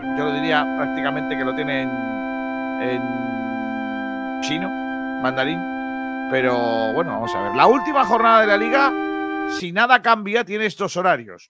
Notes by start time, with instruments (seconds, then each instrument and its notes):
0.00 tuba C4, trombone E4, horn C5, trumpet G5
7.21 trombone F4, tuba F4, trumpet A5
8.40 tuba D#4, trombone G4, trumpet G5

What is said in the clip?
Yo lo diría prácticamente que lo tiene en, chino, mandarín. Pero bueno, vamos a ver. La última jornada de la liga, si nada cambia, tiene estos horarios.